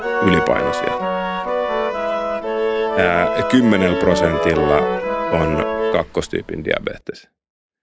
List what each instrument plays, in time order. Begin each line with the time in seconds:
0.00 bassoon A#3, trombone F#4, violin C#5, clarinet F#5
0.49 bassoon B3, violin B4, clarinet D5
0.99 bassoon F#3, violin A#4, clarinet C#5
1.42 bassoon B3, violin B4, clarinet D5
1.67 bassoon A3
1.92 bassoon G#3, trombone E4, clarinet E5
2.41 bassoon A3, violin A4, clarinet C#5
2.89 clarinet D5
3.09 violin B4, clarinet E5
3.37 bassoon G#3
3.59 bassoon A3, violin A4, clarinet C#5
3.84 bassoon C#4
4.07 bassoon F#3, trombone D4, clarinet D5
4.29 bassoon E3, trombone E4, violin G#4
4.52 bassoon D3, trombone F#4, violin A4, clarinet C#5
4.77 bassoon F#3, clarinet B4
4.99 bassoon G#3, trombone E4, violin B4
5.25 bassoon E3
5.49 bassoon A3, clarinet C#5
5.77 violin A4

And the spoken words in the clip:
ylipainoisia. Ää, 10 prosentilla on kakkostyypin diabetes.